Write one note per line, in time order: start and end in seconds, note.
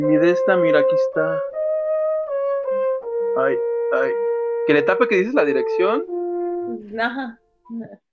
0.00 1.12 C5
1.12 1.50 C#5
1.53 2.27 D#5
2.27 2.64 C#5
2.64 3.02 C5
3.02 5.30 A#4
5.32 6.07 A4
6.07 6.83 F4